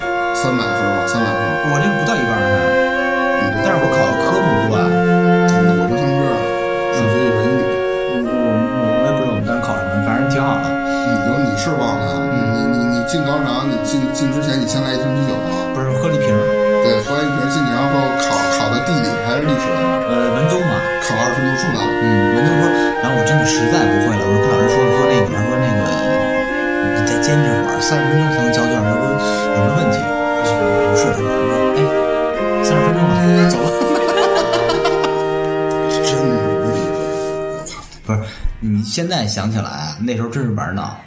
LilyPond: <<
  \new Staff \with { instrumentName = "clarinet" } { \time 4/4 \tempo 4 = 51 f''4 g''2. | f''4 cis''2 dis''4 | f''2.~ f''8 dis''8~ | dis''2~ dis''8 f''4.~ |
f''8 dis''4 gis''4 ais''8 gis''8 g''8 | gis''8 ais''4 gis''2 g''8~ | g''8 f''2 dis''4.~ | dis''8 d''4 dis''2~ dis''8 | }
  \new Staff \with { instrumentName = "violin" } { \time 4/4 cis''2 c''8 cis''8 c''8 ais'8 | a'4 ais'2 gis'4~ | gis'1~ | gis'4. c''4 cis''4.~ |
cis''8 c''2 ais'4.~ | ais'8 dis''8 d''8 c''4. ais'4~ | ais'8 c''4 ais'8 gis'8 g'4 c''8 | ais'16 gis'16 ais'2.~ ais'8 | }
  \new Staff \with { instrumentName = "horn" } { \time 4/4 f'2. e'4 | f'2 fis'4 dis'4 | cis'2.~ cis'8 dis'8~ | dis'4. gis'2~ gis'8~ |
gis'2~ gis'8 f'4 dis'8 | f'8 g'4 dis'4 f'4. | dis'4 d'16 c'16 d'4 dis'4 f'8~ | f'4 g'16 f'16 g'2~ g'8 | }
  \new Staff \with { instrumentName = "cello" } { \time 4/4 ais2 c'4 c4 | f4 ais2 c'4 | cis'2 cis4 cis'4~ | cis'8 c'4 gis4 cis'4. |
ais8 c'8 ais8 f'4 d'4 dis'8~ | dis'8 b4 c'4 d'4 dis'8~ | dis'8 gis4 ais4 c'8 ais8 gis8 | f8 ais8. ais,16 dis2~ dis8 | }
>>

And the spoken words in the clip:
三百分吧，三百分，我这个不到一半呢还，嗯，对，但是我考的科目多啊。对，我就三科，数学、语文、英语，我我我我也不知道我们当时考什么，反正挺好的。你，都你是忘了啊，你你你你进考场，你进进之前，你先来一瓶啤酒啊，不是喝了一瓶，对，喝完一瓶进去，然后考考的地理还是历史来着，呃，文综嘛，考二十分钟出来了，嗯，文综说，然后我真的实在不会了，我说跟老师说了，说那个老师说那个哎你再坚持会儿，三十分钟才能交卷，要不有什么问题？我说行行，我就睡了会儿。说哎，三十分钟了，走了。真牛逼，我我靠！不是，你现在想起来啊，那时候真是玩闹。